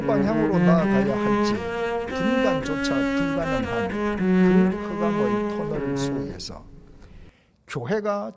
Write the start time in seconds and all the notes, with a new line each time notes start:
0.00 C#3
0.27 D#3
0.53 F3
0.80 G3
1.06 G#3
1.55 A#3
2.10 C4
2.63 C#4
3.42 C4
3.63 A#3
3.92 G#3
4.19 F#3
4.70 G#3
5.76 C#3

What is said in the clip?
방향으로 나아가야 할지 분간조차 불가능한 그 흑암의 터널 속에서 교회가